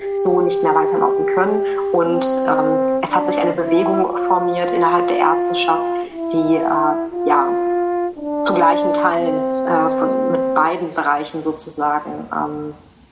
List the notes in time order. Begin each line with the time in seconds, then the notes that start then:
0.00 G4
2.03 C4
3.06 D4
3.57 E4
4.06 F4
6.10 E4
7.10 F4
8.16 D4
9.14 C4